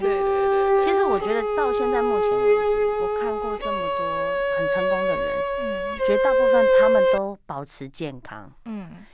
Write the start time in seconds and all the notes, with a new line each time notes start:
0.00 G4
1.20 G#4
3.61 C#5
5.99 C5